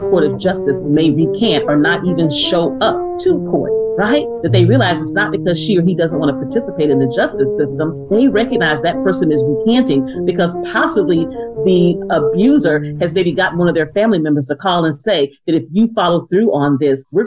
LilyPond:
\new Staff \with { instrumentName = "tuba" } { \time 4/4 \tempo 4 = 148 g4 fis4 d4 g8 a8 | b8 g8 c'8 d'8 e'8 c'8 f'4 | f4 a4 ais4 ais,4 | dis2. c'4 |
cis'4 ais4 gis4 cis4 | cis'8 c'8 ais4 c'4 a4 | c'4 f4 f'8 e'8 d'8 c'8 | ais8 a8 g4 a4 d4 | }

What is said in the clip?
court of justice may recant or not even show up to court right? That they realize it's not because she or he doesn't want to participate in the justice system. They recognize that person is recanting because possibly the abuser has maybe gotten one of their family members to call and say that if you follow through on this, we're